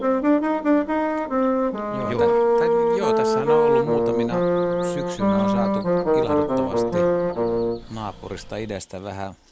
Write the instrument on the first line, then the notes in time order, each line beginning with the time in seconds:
bassoon
0.00 C4
0.22 D4
0.41 D#4
0.63 D4
0.87 D#4
1.29 C4
1.72 G#3
2.15 A#3
3.00 A3
3.45 A#3
3.84 A#2
4.30 F3
5.18 G3
5.83 F3
6.04 D#3
6.26 D3
6.47 C3
6.71 A#2
6.91 F3
7.34 A#2